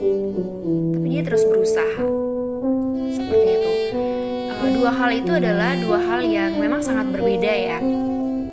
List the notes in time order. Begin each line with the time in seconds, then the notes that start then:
0.00 G3
0.35 F#3
0.63 E3
1.30 A3
1.96 B3
2.61 C4
3.29 A3
3.91 B3
4.60 C4
5.23 F3
5.88 F4
6.20 E4
6.53 D4
6.84 C4
7.19 A#3
7.80 C4